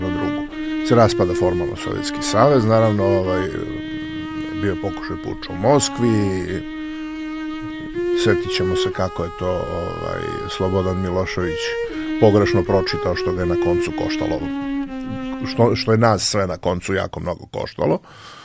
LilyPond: \new Staff \with { instrumentName = "viola" } { \time 4/4 \tempo 4 = 121 d'4 dis'4 f'4. dis'8 | d'4. dis'8 f'8 d'8 dis'4~ | dis'2. cis'4~ | cis'4 dis'2. |
f'4 fis'4 gis'2~ | gis'2. ais'4 | dis'4 f'8 fis'8 gis'8 fis'8 f'4 | dis'4 cis'4 c'2 | }